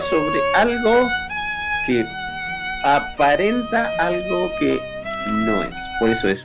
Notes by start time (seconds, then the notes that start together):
0.00 C#5
0.67 F#5
1.29 G#5
1.90 F#5
3.17 D#5
5.04 E5
5.71 F#5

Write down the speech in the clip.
sobre algo que aparenta algo que no es. Por eso es